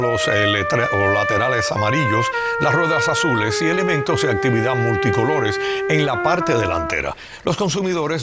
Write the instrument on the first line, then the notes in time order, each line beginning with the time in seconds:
trumpet
0.00 D#5
0.57 D5
1.76 C5
2.32 A#4
3.48 G#4
4.08 G4
6.12 F4
6.39 E4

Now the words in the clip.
los eh, laterales amarillos, las ruedas azules y elementos de actividad multicolores en la parte delantera. Los consumidores